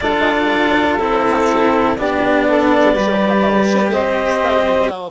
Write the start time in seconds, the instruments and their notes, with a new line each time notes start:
0.00 cello D4 F4, saxophone A4, clarinet D5
0.98 cello C4 E4, clarinet A4
1.97 cello B3 D4, saxophone G4, clarinet D5
2.48 saxophone A4
2.93 cello G3 G4, saxophone B4
3.91 cello C4, saxophone C5, clarinet D#5